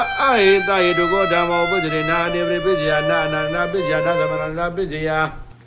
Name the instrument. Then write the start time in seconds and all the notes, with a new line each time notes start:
violin
0.00 G5
0.75 E5
1.49 F5
1.87 E5
2.25 D5
3.77 C5